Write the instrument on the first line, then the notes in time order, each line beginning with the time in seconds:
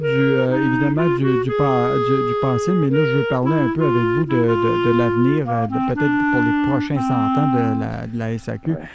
clarinet
0.00 A#4
0.48 D#4
0.95 F4
1.21 F#4
1.46 G#4
2.89 A#4
3.43 E4
3.77 F4
4.26 E4
4.46 F4
5.43 A#3
5.68 C4
5.93 D4
6.91 C4